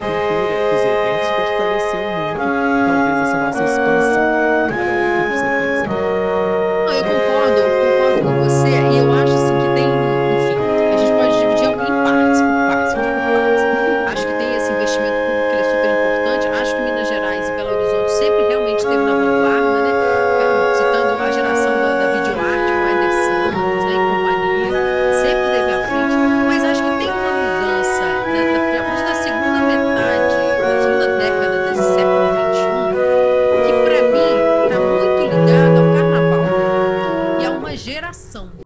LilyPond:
<<
  \new Staff \with { instrumentName = "clarinet" } { \time 4/4 \tempo 4 = 51 dis''2 f''4 fis''4 | gis''4 dis''2 cis''4~ | cis''4 dis''4 f''4 g''4 | gis''2. dis''4 |
f''2 fis''4 gis''4 | ais''4 gis''2 fis''4 | gis''2 fis''4 e''4 | dis''4 e''8 dis''8 cis''2 | }
  \new Staff \with { instrumentName = "violin" } { \time 4/4 c''2 cis''2~ | cis''2 c''4 gis'4~ | gis'2. ais'4 | c''1 |
cis''2. b'4 | ais'4 dis''4 cis''4. b'8~ | b'4 cis''2 b'8 ais'8 | b'2. ais'4 | }
  \new Staff \with { instrumentName = "horn" } { \time 4/4 gis'2. cis'8 dis'8 | f'8 cis'8 ais'4 gis'8 fis'8 f'4~ | f'4 dis'4 cis'2 | dis'2. gis'4~ |
gis'2 cis'4 f'4 | fis'2 e'4 fis'4 | e'2 fis'2~ | fis'4 e'8 fis'8 gis'4 fis'8 e'8 | }
  \new Staff \with { instrumentName = "double bass" } { \time 4/4 gis2 cis'4 ais4 | gis4 fis4 gis4 cis4~ | cis4 c'4 cis'4 ais4 | gis1 |
cis'4 b4 ais4 gis4 | fis4 b4 cis'4 dis'4 | e'8 dis'8 cis'8 b8 ais8 gis8 fis4 | b8 ais8 gis8 fis8 e4 fis4 | }
>>